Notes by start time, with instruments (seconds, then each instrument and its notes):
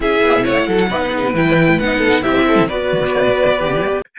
0.00 cello C#4, viola E4, violin G#4 E5
0.21 cello B3
0.44 cello A3, violin C#5 F#5
0.66 cello F#3, violin A4
0.89 cello B3, viola D#4, violin B4
1.33 cello E3, viola E4, violin G5
1.79 cello B3, viola D#4, violin F#5
1.98 violin A4
2.22 cello C4, viola E4, violin G4 E5
2.47 violin A4
2.67 cello B3, viola F#4, violin B4 D5
3.59 viola G4